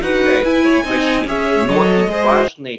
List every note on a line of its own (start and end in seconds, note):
0.00 0.41 D#4
0.00 0.42 F#4
0.00 0.63 B4
0.00 0.44 F#5
0.43 0.84 E4
0.43 0.83 E4
0.43 1.27 G#5
0.63 0.84 C#5
0.83 1.25 C4
0.83 1.25 D#4
0.83 1.26 D#5
1.26 1.67 C#4
1.26 1.68 G#4
1.26 2.10 C#5
1.26 1.68 E5
1.68 2.06 F#3
1.68 2.10 A4
1.68 2.48 D#5
2.06 2.48 G#3
2.06 2.27 G#4
2.06 2.48 C5
2.27 2.48 F#4